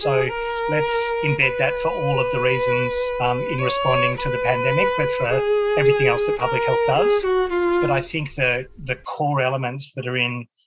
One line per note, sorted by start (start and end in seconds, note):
0.00 0.28 G#4
0.28 1.39 A#4
1.40 3.58 B4
3.58 4.14 C#5
4.17 5.28 B4
5.28 6.39 G#4
6.39 6.95 A#4
6.96 7.23 G#4
7.23 7.49 F#4
7.49 8.05 F4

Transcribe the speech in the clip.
So let's embed that for all of the reasons um, in responding to the pandemic, but for everything else that public health does. But I think the the core elements that are in